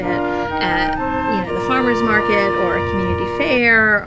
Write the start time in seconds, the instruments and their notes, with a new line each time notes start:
0.00 bassoon D4, clarinet F4, oboe A#4, flute F5
0.46 clarinet D#4, bassoon D#4, flute G5
0.96 bassoon C4, oboe C5, flute A5
1.43 bassoon A#3, clarinet F4, oboe D5, flute A#5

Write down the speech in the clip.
at at you know the farmers market or a community fair